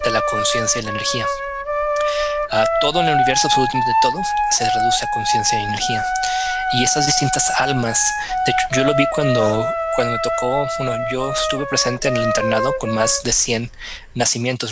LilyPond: \new Staff \with { instrumentName = "flute" } { \time 4/4 \tempo 4 = 145 d''2 cis''2 | d''2 e''4 fis''4 | gis''4 a''4 gis''4 fis''4 | gis''2 fis''2~ |
fis''2. gis''4 | fis''4 e''4 dis''4 e''4~ | e''2. dis''4 | cis''4 dis''4 c''4 cis''4 | }